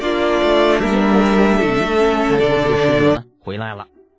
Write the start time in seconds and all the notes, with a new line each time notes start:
0.00 A#3 D4 F4 D5
0.42 A3
0.79 G3 A#4 E5
1.57 A3 A4
1.98 C#4
2.38 D3 D4 D5